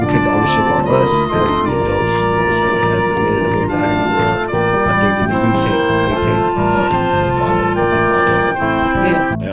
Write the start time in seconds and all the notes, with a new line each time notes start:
0.00 D4 F4 D5 A5
0.46 C4
0.85 A#3 D#5 B5
1.28 A3 C6
1.64 A#3 D5 A#5
3.68 D4 F5 A5
4.09 A3
4.47 A#3 D5 G5
4.89 G3
5.28 C4 E4 C5
5.69 A#3
6.10 A3 F4 A5
6.54 G3 A#4
6.90 F3 C5
7.35 A4
7.75 A#3 D5 G5
8.54 C4 E4 C5
8.96 G4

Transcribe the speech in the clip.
we take the ownership on us as the adults, know what I'm saying, as the men and the women out here in the world, I think then the youth take they take up the follow, like they follow our lead. Yeah. And